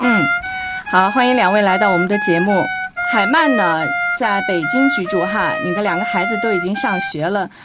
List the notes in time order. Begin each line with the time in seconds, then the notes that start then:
0.02 F5
0.42 F#5
0.84 G#5
1.66 F5
2.10 G#5
2.48 F#5
2.95 F5
3.35 D#5
3.79 F5
4.21 F#5
4.61 F5
5.04 D#5
5.85 F5
6.73 G5